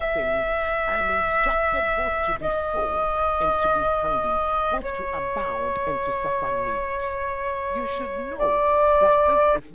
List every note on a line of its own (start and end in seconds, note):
0.00 2.39 E5
2.41 4.81 D#5
4.82 8.37 C#5
8.37 9.57 D5